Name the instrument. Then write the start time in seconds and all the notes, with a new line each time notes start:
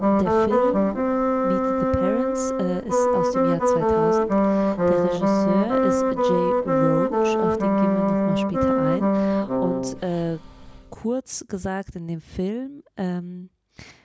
bassoon
0.00 G3
0.24 A3
0.49 B3
0.72 G3
0.94 C4
2.88 B3
3.32 C4
3.59 B3
3.79 A3
4.28 G3
4.77 F3
5.19 G3
5.68 C4
6.15 B3
6.66 C4
7.10 A3
7.59 G3
8.52 C4
8.99 G3
9.46 C3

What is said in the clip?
der Film Meet the Parents äh, ist aus dem Jahr 2000. Der Regisseur ist Jay Roach, auf den gehen wir nochmal später ein. Und äh, kurz gesagt, in dem Film ähm,